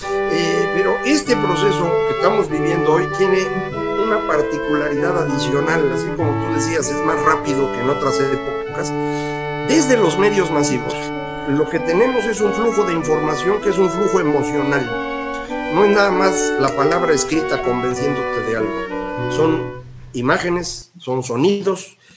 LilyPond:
<<
  \new Staff \with { instrumentName = "oboe" } { \time 4/4 \tempo 4 = 97 d''2 fis''4 e''4 | d''2 e''4 c''4 | b'2 a'4 d''4 | e''2 fis''2~ |
fis''2. g''4 | fis''8 e''8 d''4 e''4 fis''4~ | fis''4 g''4 fis''4 e''4 | fis''8 e''8 d''4 cis''8 b'4. | }
  \new Staff \with { instrumentName = "viola" } { \time 4/4 b'2 d''4 cis''4 | a'4 b'2~ b'8 a'8~ | a'8 gis'16 fis'16 gis'4 e'4 a'4 | b'4 a'2.~ |
a'2. b'4 | cis''4 b'4. a'4 b'8 | cis''4 b'4 a'4 ais'8 b'8 | cis''4 b'4 ais'4 fis'4 | }
  \new Staff \with { instrumentName = "saxophone" } { \time 4/4 g'2 a'4. g'8 | fis'4 g'8 fis'8 e'2 | fis'8 d'8 b8 e'16 d'16 cis'4 d'4~ | d'4 cis'4 d'2~ |
d'1 | cis'4 fis'4 e'4 d'4 | cis'4 d'8 e'8 fis'4 g'4 | fis'2 e'8 d'4. | }
  \new Staff \with { instrumentName = "tuba" } { \time 4/4 g2 d4 a4 | d4 g4 gis4 a4 | d4 e4 a,4 fis4 | g4 a4 d2~ |
d4 d'4 cis'4 b4 | ais4 b4 cis'4 d'4 | ais4 b8 cis'8 d'4 cis'8 b8 | ais8 fis8 b4 fis4 b,4 | }
>>